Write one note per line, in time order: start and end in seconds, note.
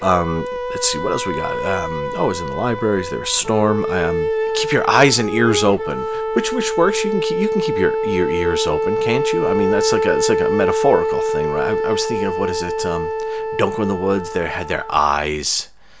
0.00 3.42 B4
3.42 5.16 A4
5.16 5.73 G#4
5.77 14.98 A4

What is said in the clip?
um, let's see, what else we got? Um, oh, it's in the libraries. There's Storm. Um, keep your eyes and ears open, which which works. You can keep you can keep your your ears open, can't you? I mean, that's like a it's like a metaphorical thing, right? I, I was thinking of what is it? Um, Don't go in the woods. They had their eyes